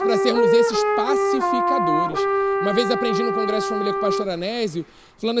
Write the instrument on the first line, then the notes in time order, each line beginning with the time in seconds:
trombone
0.00 G4
0.35 A#4
0.72 G#4
1.06 G4
1.40 F4
2.14 G4